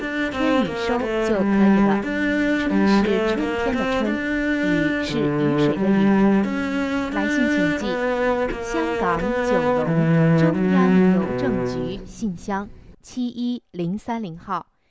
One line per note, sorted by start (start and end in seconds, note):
0.00 0.32 D4
0.32 0.66 C4
0.66 1.00 A#3
1.00 1.35 A3
1.35 2.03 G3
2.03 2.70 D4
2.70 3.04 G3
3.06 3.38 A3
3.38 3.72 A#3
3.73 4.05 C4
4.05 5.07 D4
5.09 5.76 D3
5.76 6.44 G3
6.44 7.12 C#4
7.12 7.80 D4
7.80 8.48 B3
8.51 9.19 A#3
9.20 9.85 B3
9.85 10.53 E3
10.53 11.21 F#3
11.25 11.93 B2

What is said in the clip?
春雨收就可以了。春是春天的春，雨是雨水的雨。来信请寄：香港九龙中央邮政局信箱七一零三零号，